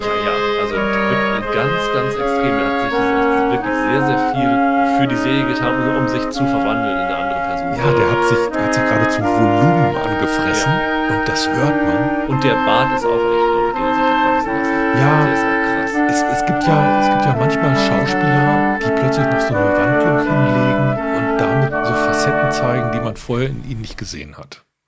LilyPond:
<<
  \new Staff \with { instrumentName = "flute" } { \time 4/4 \tempo 4 = 83 dis''2. f''4 | fis''4 gis''8 fis''8 f''4 dis''4~ | dis''8. f''2 cis''4 dis''16~ | dis''8. f''4 g''2~ g''16~ |
g''4 a''4 ais''4 a''4 | g''2 fis''4 g''4 | e''4 fis''4 e''4 d''4 | e''2 d''2 | }
  \new Staff \with { instrumentName = "oboe" } { \time 4/4 c''4 cis''4 c''4 cis''4~ | cis''4 gis'2.~ | gis'2~ gis'8. ais'4 gis'16~ | gis'8. ais'2.~ ais'16~ |
ais'4 c''4 ais'4 c''4 | a'2. b'4 | a'2~ a'8 g'8 fis'4 | b'4 a'8 g'8 fis'2 | }
  \new Staff \with { instrumentName = "clarinet" } { \time 4/4 gis'4 ais'4 gis'2 | cis'4 dis'4 cis'4 dis'4~ | dis'8. cis'2 f'4 dis'16~ | dis'8. f'4 dis'2~ dis'16~ |
dis'2 f'4 dis'4 | e'2 d'2 | cis'4 d'4 cis'4 d'4~ | d'4 cis'4 a2 | }
  \new Staff \with { instrumentName = "bassoon" } { \time 4/4 gis4 g4 gis4 cis'4 | ais4 c'4 cis'4.~ cis'16 c'16~ | c'8. cis'2 ais4 c'16~ | c'8. d'4 dis'2~ dis'16 |
d'4 c'4 ais4 c'4 | cis'2 d'4 g4 | a8 g8 fis8 g8 a4 b8 a8 | g4 a4 d2 | }
>>